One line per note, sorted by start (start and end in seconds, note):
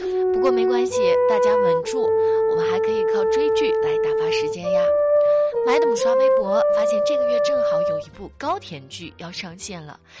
0.00 0.91 F#4
0.91 1.83 B4
1.84 4.61 A4
4.63 5.53 D5
5.53 5.97 A#4
5.97 6.44 C5
6.44 8.06 D5